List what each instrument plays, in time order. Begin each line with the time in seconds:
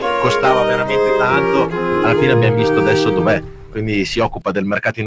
0.00 tuba A#3, trombone F4, clarinet A#4, violin C#5
0.23 tuba G#3
0.41 tuba G3, trombone D#4, violin D#5
0.87 tuba G#3, clarinet G#4, violin C5
1.06 tuba G3
1.26 tuba F3, trombone C#4, clarinet G4, violin A#4
1.50 tuba E3
1.68 tuba F3, clarinet F4, violin G#4
1.74 trombone C4
1.92 tuba D#3
2.13 tuba D3, trombone A#3
2.33 tuba A#2
2.53 tuba D#3, clarinet D#4, violin G4